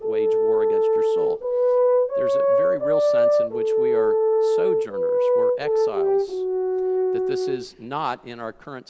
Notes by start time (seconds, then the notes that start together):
0.00 A4
1.41 B4
2.08 C#5
2.79 D5
3.50 A4
4.90 B4
5.61 A4
5.92 G4
6.28 F#4